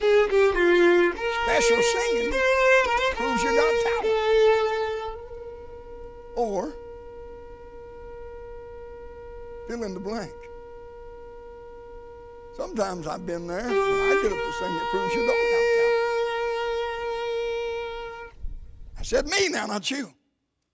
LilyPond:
\new Staff \with { instrumentName = "violin" } { \time 4/4 \tempo 4 = 105 gis'8 g'8 f'4 ais'2 | c''4 ais'16 c''16 ais'4. a'4~ | a'4 ais'2.~ | ais'1~ |
ais'1~ | ais'1 | g'4 ais'2.~ | ais'1 | }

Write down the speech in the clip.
Special singing proves you got talent. Or fill in the blank. Sometimes I've been there. When I get up to sing, it proves you don't have talent. I said me now, not you.